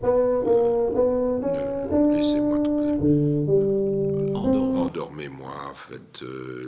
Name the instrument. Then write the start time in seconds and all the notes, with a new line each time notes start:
tuba
0.02 B3
0.45 A#3
0.94 B3
1.41 C#4
1.91 D4
3.00 D3
3.46 G3
4.43 C4